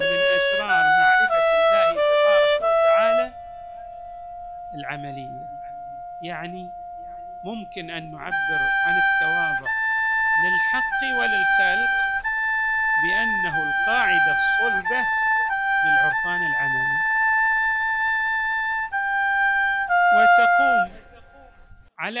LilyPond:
\new Staff \with { instrumentName = "clarinet" } { \time 4/4 \tempo 4 = 92 cis''4 fis''4 e''4 d''4 | e''4 f''2.~ | f''1~ | f''8. g''2 a''4~ a''16~ |
a''8. g''2 a''4~ a''16~ | a''8. g''2 a''4 g''16~ | g''8. a''2.~ a''16~ | a''4 g''4. f''4. | }